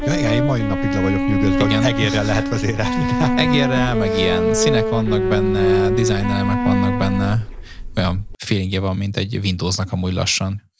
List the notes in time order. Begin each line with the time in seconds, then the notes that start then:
0.00 D4
0.57 C#4
2.81 B3
3.92 A3
5.06 F#3
6.21 B3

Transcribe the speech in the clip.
Ja, igen, én mai napig le vagyok nyűgözve, igen. hogy egérrel lehet vezérelni. egérrel, meg ilyen színek vannak benne, design elemek vannak benne, olyan feelingje van, mint egy Windowsnak amúgy lassan.